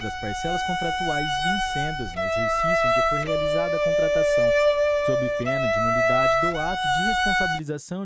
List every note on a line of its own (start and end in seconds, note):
0.00 2.16 F#5
2.16 3.25 E5
3.26 5.44 D5
5.45 6.54 E5
6.54 7.59 F#5